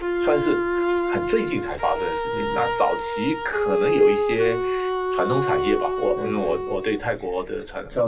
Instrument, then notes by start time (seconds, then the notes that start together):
violin
0.00 F4
1.78 A#4
3.51 G#4
4.38 F#4